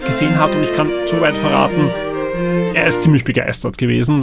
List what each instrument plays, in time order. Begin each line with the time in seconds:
0.00 cello A3, viola C4, violin C5 F5
0.22 cello F3
0.41 cello G3, viola F4, violin D#5
0.64 cello A3
0.84 cello A#3, violin A#4 D5
1.06 cello A3
1.27 cello G3, viola D#4, violin D#5
1.69 cello F3, viola F4, violin D5
1.91 cello D#3, viola G4
2.14 violin C5
2.32 cello F3, viola F4
2.54 violin A4
2.66 viola D#4
2.74 cello A#2, viola D4, violin F4 A#4